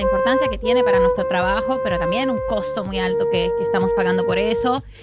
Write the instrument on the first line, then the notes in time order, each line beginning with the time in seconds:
horn
0.00 C5
0.62 B4
1.15 C5
2.92 A#4